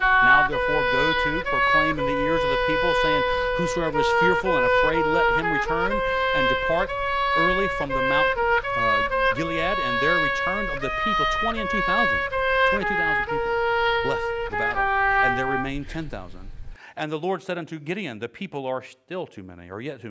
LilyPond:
\new Staff \with { instrumentName = "oboe" } { \time 4/4 \tempo 4 = 122 fis'4 b'2 cis''4 | b'1 | ais'4 b'4 ais'4 gis'8 ais'8 | c''2 cis''2 |
c''4 ais'8 cis''4 c''8 cis''4~ | cis''2 dis''4. cis''8~ | cis''4 c''4 gis'4 ais'4~ | ais'4. gis'8 g'2 | }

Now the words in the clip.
Now, therefore, go to proclaim in the ears of the people, saying, Whosoever is fearful and afraid, let him return and depart early from the Mount uh, Gilead. And there returned of the people 20 and 2,000. 22,000 people left the battle, and there remained 10,000. And the Lord said unto Gideon, The people are still too many, or yet too